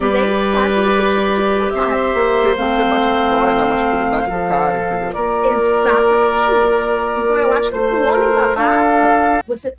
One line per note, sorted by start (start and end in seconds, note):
0.00 1.70 G3
0.00 2.56 G4
0.00 1.72 B4
0.00 1.69 D5
1.69 2.14 C4
1.69 4.28 C5
1.69 2.55 E5
2.14 2.57 A#3
2.56 4.29 A3
2.56 4.26 C4
2.56 5.12 F5
4.26 5.15 F3
4.26 9.40 F4
4.26 5.14 A4
5.12 7.72 A#3
5.12 7.71 A#4
5.12 7.70 D5
7.71 8.56 A3
7.71 8.56 C5
7.71 8.13 C5
8.13 8.56 A#4
8.56 9.41 D4
8.56 9.41 A4
8.56 9.41 F5